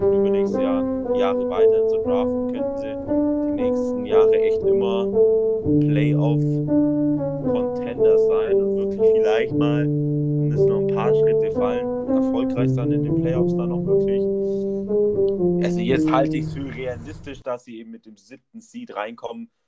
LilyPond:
\new Staff \with { instrumentName = "tuba" } { \time 4/4 \tempo 4 = 117 g4 c'4 b4 a4 | b4 cis'4 d'4 b4 | a4 g4 a4 d4~ | d4 d'4 cis'8 b4 a8~ |
a8 g4 a4 d4.~ | d8 g4 a4 b4 c'8~ | c'8 c8 d8 e8 f4 g4~ | g4 gis8 g8 f4 dis4 | }